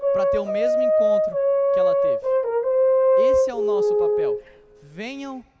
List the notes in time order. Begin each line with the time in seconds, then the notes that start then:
0.00 C#5
0.45 D#5
1.31 C#5
2.22 C5
2.44 A#4
2.63 C5
3.53 G#4